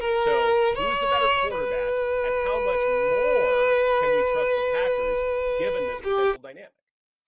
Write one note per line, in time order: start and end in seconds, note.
0.00 0.75 A#4
0.75 1.50 C#5
1.50 6.00 B4
6.03 6.36 G4